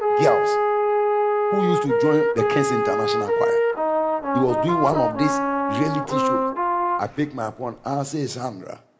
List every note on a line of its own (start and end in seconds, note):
0.00 1.87 G#4
1.88 2.35 A#4
2.37 3.27 G#4
3.27 3.74 A#4
3.76 4.22 D#4
4.22 4.46 C#4
4.48 4.67 D#4
4.67 4.91 F4
4.93 5.14 D#4
5.14 6.08 C#4
6.09 6.55 C4
6.55 7.02 F4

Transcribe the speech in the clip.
girls who used to join the Kings International Choir. He was doing one of these reality shows. I picked my phone. I say, Sandra,